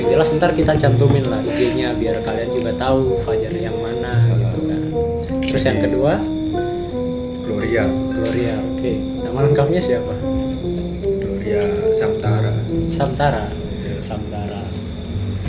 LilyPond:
\new Staff \with { instrumentName = "tuba" } { \time 4/4 \tempo 4 = 147 ais4 dis4 ais,4 c'8 d'8 | dis'4 ais4 b4 c'8 ais8 | a8 f8 ais4 ais,4 dis4 | ais4 c'4 d'4 dis'4 |
f'4 b2 c'4~ | c'2~ c'8 b8 a4 | b4 c'4 f4 g4 | gis4 a4 a,4 e4 | }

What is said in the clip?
yang jelas ntar kita cantumin lah IG-nya biar kalian juga tahu Fajar yang mana gitu Ah. kan. Terus yang kedua Gloria Gloria. Oke, nama lengkapnya siapa? Gloria Samtara. Samtara. Samtara.